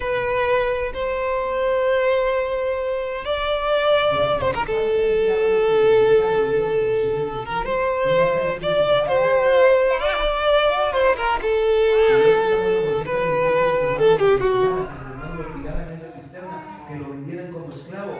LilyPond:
\new Staff \with { instrumentName = "violin" } { \time 4/4 \tempo 4 = 129 b'2 c''2~ | c''2. d''4~ | d''4. c''16 ais'16 a'2~ | a'1 |
ais'8 c''2 d''4 c''8~ | c''4. d''2 c''8 | ais'8 a'2.~ a'8 | b'2 a'8 g'8 fis'4 | }